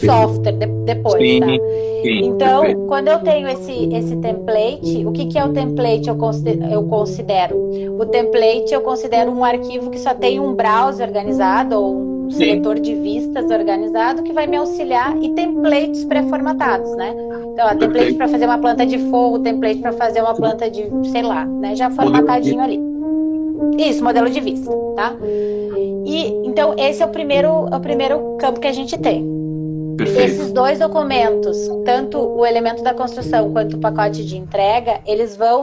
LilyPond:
\new Staff \with { instrumentName = "tuba" } { \time 4/4 \tempo 4 = 56 a,4 a4 g4 fis8 e8 | fis8 e8 d4 e8 fis8 g8 a8~ | a8 b4 g4 c'4 d'8~ | d'8 e'4 f'8 dis'8 d'8 c'8 ais8~ |
ais8 dis'8 d'8 c'4 ais4 c'8~ | c'8 d'4 dis'8 d'8 c'8 ais8 gis8 | g8 gis4 f8 ais4 dis4 | g4 gis4 ais4 dis4 | }